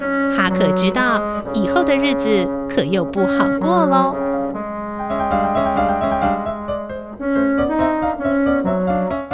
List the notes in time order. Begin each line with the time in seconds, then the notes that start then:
0.00 C#4
0.49 F#3
0.94 G#3
1.44 C#3
3.15 C#4
3.60 F#3
4.10 C#3
4.53 G#3
7.18 C#4
7.68 D#4
8.18 C#4
8.63 F#3